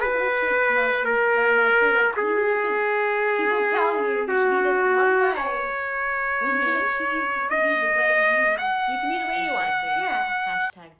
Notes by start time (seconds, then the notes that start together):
0.00 B4
1.05 A#4
2.16 G#4
4.28 F#4
5.35 C#5
7.50 D#5
8.57 F#5